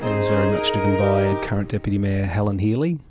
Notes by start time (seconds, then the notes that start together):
0.00 C4 D#4 G#4 C5
0.26 C#4
0.49 D#4 A#4
1.00 G4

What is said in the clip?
And It was very much driven by current Deputy Mayor Helen Healy.